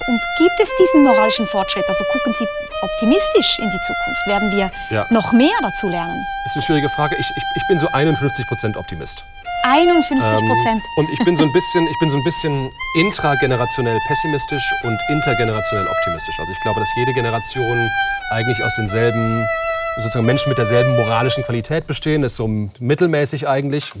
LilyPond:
\new Staff \with { instrumentName = "violin" } { \time 4/4 \tempo 4 = 89 f''4 c''4 d''2 | dis''4 f''2 g''4~ | g''1~ | g''2 f''4 a''4 |
ais''2. c'''8 g''8 | a''4. g''8 f''4 e''4 | a''2 g''4 fis''4 | e''2 d''2 | }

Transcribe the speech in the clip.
Und gibt es diesen moralischen Fortschritt? Also gucken Sie optimistisch in die Zukunft. Werden wir ja. noch mehr dazu lernen? Das ist eine schwierige Frage. Ich, ich, ich bin so 51 Prozent Optimist. 51 Prozent. Ähm, und ich bin so ein bisschen, ich bin so ein bisschen intragenerationell pessimistisch und intergenerationell optimistisch. Also ich glaube, dass jede Generation eigentlich aus denselben sozusagen Menschen mit derselben moralischen Qualität bestehen. Das ist so mittelmäßig eigentlich.